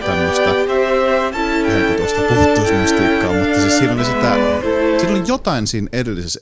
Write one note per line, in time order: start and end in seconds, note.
0.00 0.67 B3
0.00 1.32 G4
0.00 0.66 D5
0.00 0.67 G5
0.67 1.32 C4
0.67 1.32 C5
0.67 1.32 E5
1.32 1.98 C#4
1.32 2.02 E4
1.32 3.96 A4
1.32 1.63 A5
1.63 1.96 G5
1.99 2.65 D4
1.99 2.63 A5
2.63 3.30 C#4
2.63 3.30 E4
2.63 3.28 G5
3.28 3.95 D4
3.28 3.96 D4
3.28 3.94 F5
3.95 4.61 G#3
3.95 4.63 B3
3.95 4.63 B4
3.95 4.29 E5
4.30 4.60 D5
4.60 5.27 A3
4.60 5.29 E4
4.60 5.29 A4
4.60 5.26 C5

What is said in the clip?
tämmöistä, ihan kuin tuosta puuttuisi mystiikkaa, mutta siis siinä oli sitä, siinä oli jotain siinä edellisessä